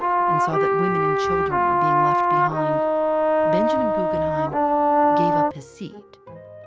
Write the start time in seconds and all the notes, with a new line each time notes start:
0.00 F4
0.52 G4
1.50 F4
2.51 D#4
4.52 D4